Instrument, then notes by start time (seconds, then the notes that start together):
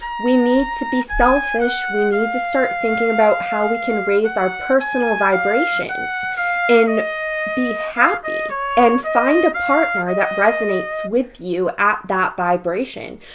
trumpet
0.00 A#5
1.07 G#5
1.60 F#5
2.12 F5
4.23 F#5
4.78 G#5
5.31 F5
5.88 F#5
6.36 F5
6.87 D#5
7.95 F5
8.23 D#5
8.49 C#5
9.03 D#5
9.53 F5
10.07 D#5